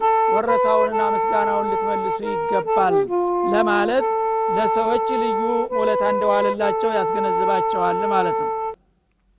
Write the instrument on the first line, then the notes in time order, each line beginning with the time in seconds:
saxophone
0.00 A4
0.46 B4
0.89 A4
2.21 A#4
2.64 A4
2.84 G4
3.05 F4
3.97 A4
5.69 B4
6.57 A4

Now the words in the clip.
ወረታውንና ምስጋናውን ልትመልሱ ይገባል ለማለት ለሰዎች ልዩ ውለታ እንደዋለላቸው ያስገነዝባቸዋል ማለት ነው።